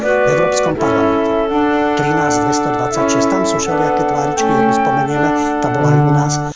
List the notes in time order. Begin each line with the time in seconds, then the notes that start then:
0.00 B3 F#4 B4 D5
0.74 C#4 E4 A4 E5
1.47 D4 F#5
2.89 C#4 E4 E5
3.64 B3 D4 F#5
4.35 A3 C#4 G5
5.07 D4 F#5
5.78 D3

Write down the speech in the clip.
v Európskom parlamente. 13 226. Tam sú všelijaké tváričky, jednu spomenieme, tá bola aj u nás.